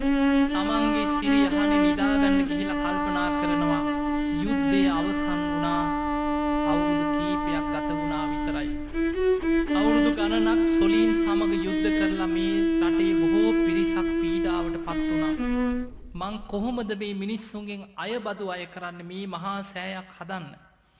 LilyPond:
\new Staff \with { instrumentName = "viola" } { \time 4/4 \tempo 4 = 121 cis'4 d'4. cis'8 d'4 | cis'4 d'2.~ | d'4 cis'4 d'2~ | d'1~ |
d'2 e'8 fis'8 e'8 d'8~ | d'8 e'2. dis'8~ | dis'8 e'2.~ e'8~ | e'2 dis'4 b4 | }